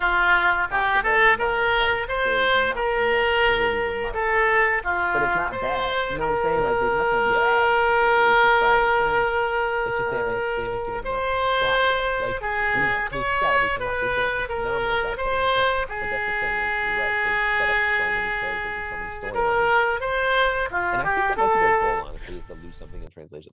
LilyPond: \new Staff \with { instrumentName = "oboe" } { \time 4/4 \tempo 4 = 87 f'4 g'8 a'8 ais'4 c''4 | ais'2 a'4 f'4 | c''4 ais'2.~ | ais'1 |
c''2 gis'4 cis''4 | b'4 ais'4 c''4 gis'4~ | gis'1 | ais'4 c''4 f'8 g'8 a'4 | }